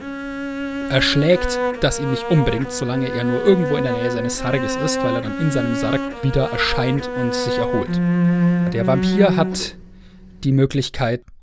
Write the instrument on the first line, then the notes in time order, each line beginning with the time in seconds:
cello
0.00 C#4
1.33 B3
1.74 A#3
2.62 B3
4.37 C4
5.25 C#4
6.11 A#3
6.99 B3
7.86 F3
8.72 F#3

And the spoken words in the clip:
erschlägt, das ihn nicht umbringt, solange er nur irgendwo in der Nähe seines Sarges ist, weil er dann in seinem Sarg wieder erscheint und sich erholt. Der Vampir hat die Möglichkeit,